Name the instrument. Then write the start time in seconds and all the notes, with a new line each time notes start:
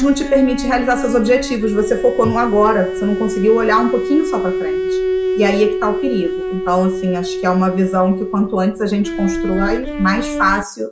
viola
0.00 C#4
1.59 F#4
9.03 E4
9.84 D4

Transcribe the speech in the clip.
não te permite realizar seus objetivos. Você focou no agora, você não conseguiu olhar um pouquinho só para frente. E aí é que está o perigo. Então, assim, acho que é uma visão que quanto antes a gente constrói, mais fácil